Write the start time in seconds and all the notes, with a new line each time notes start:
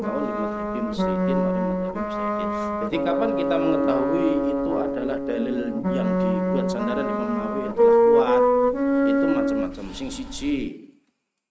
0.00 G#3
0.96 F#3
1.94 G#3
2.91 C#3
5.83 F#3
6.76 G#3
7.76 A#3
8.23 B3
8.72 C#4